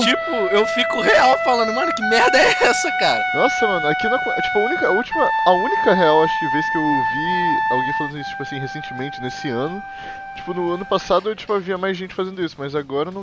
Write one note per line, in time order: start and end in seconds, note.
0.00 2.00 E5
2.00 5.05 F#5
5.10 8.14 A5
8.14 11.17 G5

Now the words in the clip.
Tipo, eu fico real falando, mano, que merda é essa, cara? Nossa, mano, aqui na. Tipo, a única, a última. A única real, acho que vez que eu vi alguém falando isso, tipo assim, recentemente, nesse ano. Tipo, no ano passado eu tipo, havia mais gente fazendo isso, mas agora eu não